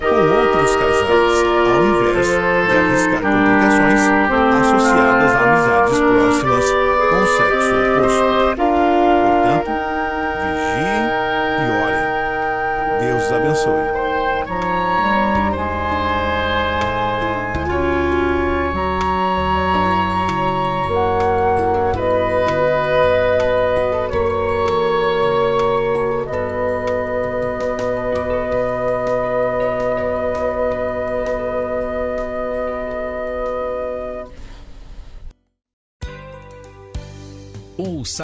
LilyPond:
<<
  \new Staff \with { instrumentName = "flute" } { \time 4/4 \tempo 4 = 56 dis''4 d''4 c''4 ais'4 | c''4 d''2 dis''4 | f''4 g''2.~ | g''4. ais''4 gis''4.~ |
gis''4. ais''2 fis''8~ | fis''8 dis''2 cis''4.~ | cis''8 dis''2.~ dis''8~ | dis''1 | }
  \new Staff \with { instrumentName = "oboe" } { \time 4/4 ais'2 a'4 g'4~ | g'8 f'4 ais'8 d''4. c''8 | ais'1~ | ais'4 c''8 cis''4 c''4.~ |
c''8 cis''2.~ cis''8~ | cis''8 b'2 cis''4.~ | cis''8 b'2.~ b'8~ | b'1 | }
  \new Staff \with { instrumentName = "clarinet" } { \time 4/4 g'4 f'4. dis'8 d'4 | c'4 ais8 d'8 g'8 gis'8 g'4 | f'4 dis'2.~ | dis'1~ |
dis'8 f'4 fis'2~ fis'8~ | fis'1~ | fis'1~ | fis'1 | }
  \new Staff \with { instrumentName = "bassoon" } { \time 4/4 dis4 ais4 f4 g4 | a4 ais4 b4 c'4 | d'4 dis'2. | dis4. f8 g8 gis4.~ |
gis8 cis'4 fis2 ais8~ | ais8 b2 ais4.~ | ais8 b2.~ b8~ | b1 | }
>>